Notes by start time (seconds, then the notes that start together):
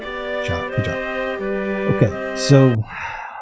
0.00 B3 G4 D5
0.68 C4 C5 D#5
1.38 G3 B4 D5
2.08 C4 C5 D#5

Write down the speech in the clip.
shout out. Good job. Okay, so